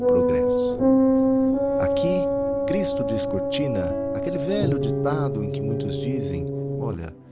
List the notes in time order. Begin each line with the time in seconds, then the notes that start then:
0.00 B3
0.78 C4
1.52 C#4
4.62 C#3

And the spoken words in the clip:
progresso. Aqui, Cristo descortina aquele velho ditado em que muitos dizem Olha,